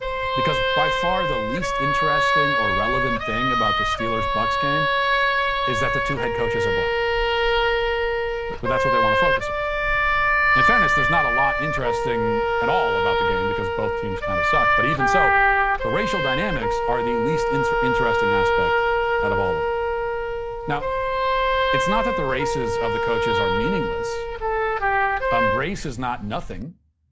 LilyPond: \new Staff \with { instrumentName = "oboe" } { \time 4/4 \tempo 4 = 75 c''2 cis''2 | dis''4 cis''2~ cis''8. ais'16~ | ais'2~ ais'8. c''4 d''16~ | d''2~ d''8. ais'4~ ais'16~ |
ais'4.~ ais'16 d''4 g'4 c''16~ | c''8. ais'2.~ ais'16~ | ais'2 c''2 | ais'2~ ais'8 a'8 g'8 c''8 | }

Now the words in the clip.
Because by far the least interesting or relevant thing about the Steelers Bucs game is that the two head coaches are black. But, but that's what they want to focus on. In fairness, there's not a lot interesting at all about the game because both teams kind of suck. But even so, the racial dynamics are the least inter- interesting aspect out of all of it. Now, it's not that the races of the coaches are meaningless. Um, race is not nothing.